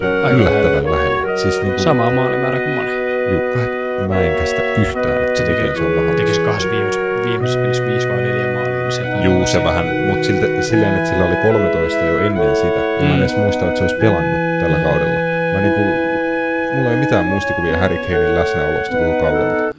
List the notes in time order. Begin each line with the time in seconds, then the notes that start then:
0.00 F#3 C#4 A#4 F#5
0.40 G#3 B4
0.82 A#3 F#4 C#5
1.22 F#3 A#4 D#5
1.65 B3 B4
4.09 A#3 C#5 E5
4.93 B3 B4 D#5
5.74 E3 G#4 C#5
6.57 F#3 F#4 A#4
7.39 B2 B4 D#5
9.03 D#4 F#5
9.84 D#3 F#4
10.69 E3 E4 G#5
11.12 F#3
11.50 G#3 E5
12.34 A3 C#5 F#5
13.14 B3 D#4 B4
13.96 E3 E4 G#5
15.61 E4
16.86 D#4
17.26 C#4 C#5
17.68 B3
18.10 A3 F#5
18.89 B3 D#4 B4
19.32 A4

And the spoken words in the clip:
Aika yllättävän lähellä. lähelle. Siis niinku, Samaa maalimäärää kuin Mane. juu, kah- mä en käsitä yhtään, että Se miten teki- se on mahdollista. Teki se kahdessa viimeisessä, viimeisessä pelissä viisi vai neljä maalia, niin se Juu, se siitä- vähän, mutta siltä, silleen, että sillä oli 13 jo ennen sitä, ja mm. mä en Mm. edes muista, että se olisi pelannut tällä Joo. kaudella. Mä niinku, mulla ei ole mitään muistikuvia Harry Kanein läsnäolosta koko kaudelta.